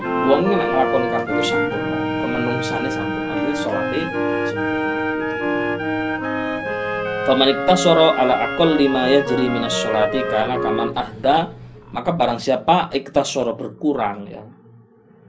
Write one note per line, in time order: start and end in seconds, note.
0.00 0.42 A3
0.00 0.42 C4
0.00 1.26 F4
0.00 0.42 C5
0.42 1.26 A#3
0.42 1.26 D5
1.26 1.48 D4
1.26 1.50 F4
1.26 3.69 A#4
1.26 1.68 F5
1.49 1.70 A#3
1.49 1.69 D4
1.69 4.10 D#4
1.69 3.29 D#4
1.69 3.69 G5
3.30 3.70 D4
3.69 4.12 C4
3.69 4.10 C5
3.69 4.53 G#5
4.10 4.53 D4
4.10 4.52 F4
4.10 6.20 A#4
4.52 5.36 D#4
4.52 5.37 D#4
4.52 5.17 G5
5.18 5.78 G#5
5.37 5.80 D4
5.37 5.78 F4
5.78 6.62 D#4
5.78 6.19 D#4
5.78 6.20 G5
6.19 6.61 C4
6.19 6.61 D#5
6.19 7.04 G#5
6.61 7.47 G#3
6.61 9.26 G#4
6.61 7.45 C5
7.04 7.46 F#5
7.47 8.41 C#4
7.47 10.10 C#5
7.47 8.61 F5
8.42 8.61 C#3
8.61 8.82 D#3
8.61 8.82 F#5
8.84 9.01 C#3
8.84 9.26 G#5
9.01 9.22 F3
9.23 9.44 A#3
9.23 9.68 C#4
9.23 9.46 F#5
9.45 9.66 G#3
9.45 9.63 F5
9.63 10.06 A#4
9.63 10.47 D#5
9.69 9.90 F#3
9.90 10.08 D#3
10.06 10.50 G#3
10.06 10.37 G#4
10.06 10.51 C5
10.40 10.51 F#4
10.51 10.95 C#3
10.51 10.92 F4
10.51 10.93 G#4
10.51 10.94 C#5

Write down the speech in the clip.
wong nek nglakoni kabeh iku sampurna. Kemenungsane sampun artinya salate sempurna gitu loh. Faman iktasara ala aqall lima yajri minas sholati karena kaman ahda maka barang siapa iktasara berkurang ya.